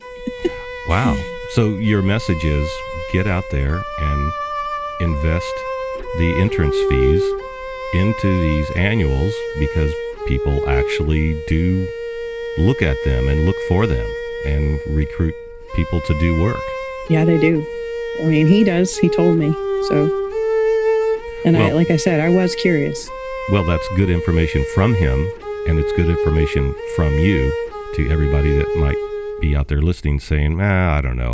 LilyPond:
\new Staff \with { instrumentName = "viola" } { \time 4/4 \tempo 4 = 65 b'2 c''2 | d''4. c''4 b'8 g'4 | c''4. ais'4. gis'4 | ais'1~ |
ais'4 c''4. gis'8 ais'4~ | ais'8 gis'8 g'4 a'4 ais'4~ | ais'4 c''4 ais'4. gis'8~ | gis'4 ais'4 gis'2 | }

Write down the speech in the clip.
wow. So your message is get out there and invest the entrance fees into these annuals because people actually do look at them and look for them and recruit people to do work. Yeah, they do. I mean, he does. He told me. So, and well, I, like I said, I was curious. Well, that's good information from him, and it's good information from you to everybody that might be out there listening saying, ah, I don't know.